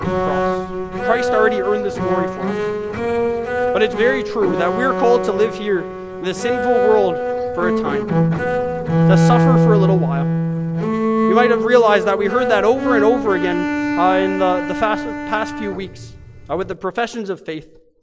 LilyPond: \new Staff \with { instrumentName = "double bass" } { \time 4/4 \tempo 4 = 122 fis2 b2 | fis4 gis4 ais4 b4 | gis4 fis2.~ | fis4 b2~ b8 a8 |
gis8 e8 b4 e2~ | e2 a2~ | a4 b4 cis'4 d'4~ | d'1 | }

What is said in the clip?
cross. Christ already earned this glory for us. But it's very true that we're called to live here in this sinful world for a time, to suffer for a little while. You might have realized that we heard that over and over again uh, in the, the fast, past few weeks uh, with the professions of faith.